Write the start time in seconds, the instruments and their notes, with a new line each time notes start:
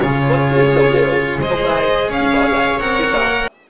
0.00 double bass C#3, cello F4, viola G#4, violin C#5
1.38 double bass G#3, cello G#4, viola C5, violin D#5
2.08 double bass C#4, viola C#5, violin F5
2.79 double bass C4, cello A#4, violin F#5
3.12 double bass A#3